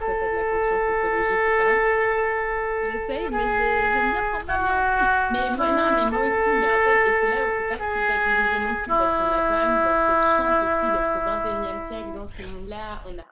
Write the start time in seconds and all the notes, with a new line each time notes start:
0.00 A4
3.31 G#4
4.47 F#4
5.57 E4
6.11 A4
7.78 G#4
8.87 E4